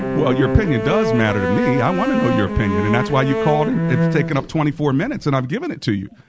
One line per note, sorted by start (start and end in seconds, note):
0.00 0.62 C3
0.65 1.25 A3
1.25 1.85 B3
1.85 2.47 C4
2.47 3.09 G#3
3.09 3.71 A3
3.73 4.35 E3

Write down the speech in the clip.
Well, your opinion does matter to me. I want to know your opinion, and that's why you called and it's taken up 24 minutes, and I've given it to you